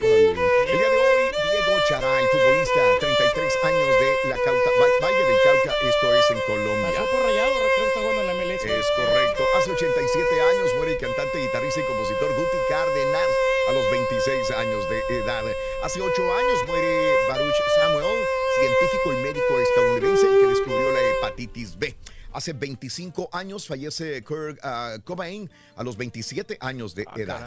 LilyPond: \new Staff \with { instrumentName = "violin" } { \time 4/4 \tempo 4 = 90 a'8 b'8 c''4 d''4 c''4 | b'8 d''8 c''4. b'4 c''8~ | c''8 d''4 c''2~ c''8~ | c''4 d''4 c''8 b'4.~ |
b'8 c''2.~ c''8~ | c''1 | b'4 c''4 d''4 c''4~ | c''4 b'4 g'4 c''4 | }